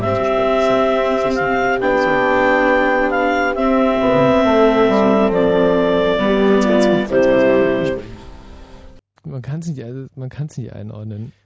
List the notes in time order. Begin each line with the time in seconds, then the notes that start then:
0.00 C4 G4 E5
1.34 F5
1.79 B3 D4 G5
3.10 F5
3.54 C4 E5
3.99 B3
4.44 A3 A4
4.88 G3
5.31 F3 D5
6.18 G3 B3
6.24 G4
6.64 F4
7.07 C3 G3 E4 C5